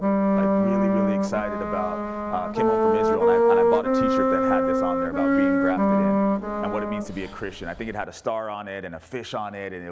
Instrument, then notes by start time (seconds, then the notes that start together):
bassoon
0.00 G3
1.31 G#3
2.54 A3
3.18 A#3
3.82 C4
5.11 C#4
5.76 G3
6.40 G#3